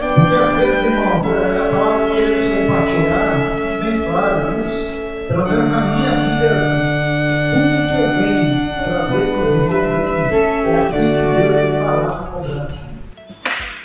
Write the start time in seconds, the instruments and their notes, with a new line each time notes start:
0.00 tuba B3, viola D4, flute D5, violin G5
0.60 tuba G3, flute B4
1.21 tuba A3, viola C#4, flute A4, violin E5
5.44 tuba D3, viola D4, violin F#5
7.88 tuba D4
8.76 tuba C#4
9.07 tuba B3, flute B4
9.41 tuba A3
9.69 tuba G3, violin E5
10.29 tuba A3, viola C#4, flute A4
10.63 flute G4
10.90 tuba D3, viola A3, flute F#4, violin D5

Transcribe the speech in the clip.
Porque às vezes, irmãos, é a palavra que queremos compartilhar, fique bem claro isso, pelo menos na minha vida é assim. Tudo que eu venho trazer para os irmãos aqui é aquilo que Deus tem falado com o.